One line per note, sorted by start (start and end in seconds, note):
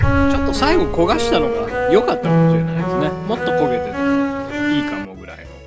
0.02 0.55 C#4
0.55 1.11 G#3
1.12 1.68 A#3
1.69 2.24 B3
2.24 2.80 E3
2.80 3.36 F#3
3.37 3.93 B3
3.93 4.49 C#4
4.50 5.05 D4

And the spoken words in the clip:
ちょっと最後焦がしたのが良かったかもしれないですね。もっと焦げててもいいかもぐらいの